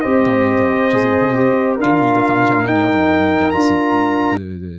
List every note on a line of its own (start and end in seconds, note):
0.00 1.77 C4
0.00 0.90 G4
0.00 1.76 C5
0.00 1.74 D#5
0.92 1.35 G#4
1.35 1.78 G4
1.76 2.64 D4
1.76 2.66 F4
1.76 4.37 A#4
1.76 2.67 F5
2.65 3.52 D#4
2.65 3.53 D#4
2.65 3.50 G5
3.50 4.37 D4
3.50 4.37 F4
3.50 4.37 A#5